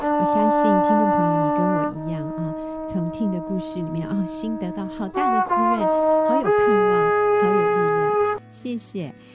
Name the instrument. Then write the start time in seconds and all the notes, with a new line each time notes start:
trombone
0.00 D4
1.92 D#4
5.13 F#4
5.48 F4
5.79 D#4
6.43 G#4